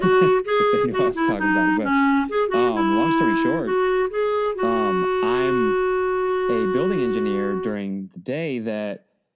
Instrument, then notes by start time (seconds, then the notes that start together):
clarinet
0.00 F#4
0.44 G#4
0.90 F#4
1.13 E4
1.37 D#4
1.81 C#4
2.28 G#4
2.48 F#4
2.73 E4
3.63 F#4
4.10 G#4
4.55 F#4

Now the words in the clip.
if they knew I was talking about it. But um, long story short, um, I'm a building engineer during the day that